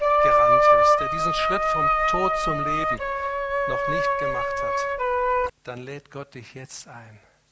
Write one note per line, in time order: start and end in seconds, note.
0.00 0.97 D5
0.97 2.97 D#5
2.99 4.98 C#5
4.98 5.48 B4